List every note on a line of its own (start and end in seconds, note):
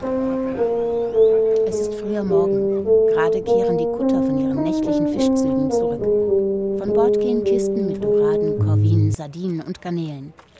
0.02 0.57 C4
0.57 1.13 A#3
1.13 1.70 A3
1.70 2.27 G#3
2.29 2.84 G3
2.84 3.41 A3
3.46 3.98 A#3
3.98 4.55 C4
4.56 4.84 D#4
4.85 5.14 D4
5.17 5.69 C4
5.69 5.98 A#3
6.00 6.27 G#3
6.27 6.84 G3
6.87 7.42 G#3
7.42 7.99 G3
8.00 8.57 G#3
8.57 9.15 G#2